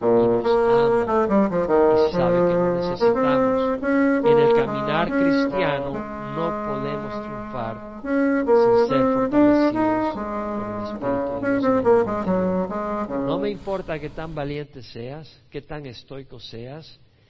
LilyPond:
\new Staff \with { instrumentName = "bassoon" } { \time 4/4 \tempo 4 = 142 ais,4 ais4. a8 g8 f8 | dis4 f2 ais8 c'8~ | c'4 cis'4 ais4 gis4 | cis'4 cis4 gis2~ |
gis2. cis'4 | ais4 c'4 d'4 dis'4 | gis2 cis4 cis'8 c'8 | ais8 gis8 fis4 gis4 cis4 | }